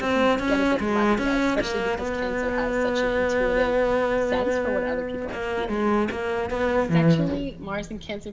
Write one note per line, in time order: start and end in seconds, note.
0.00 0.39 C4
0.39 0.79 C#4
0.79 1.18 G#3
1.18 1.58 C#4
1.61 1.98 A#3
1.98 5.28 B3
5.32 5.68 A#3
5.68 6.08 G#3
6.11 6.50 A#3
6.50 6.89 B3
6.89 7.29 E3